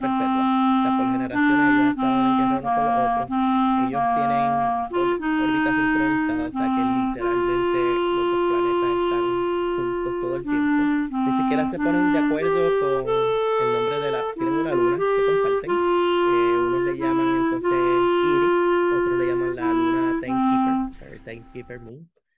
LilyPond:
\new Staff \with { instrumentName = "clarinet" } { \time 4/4 \tempo 4 = 92 c'2 d'4 c'4 | ais4 c'4 ais4. f'8 | dis'2 c'4 f'4~ | f'1 |
d'4 c'4 d'4 g'4 | a'2 e'8 f'8 g'4 | f'2 e'4 f'4~ | f'2 e'4 c'4 | }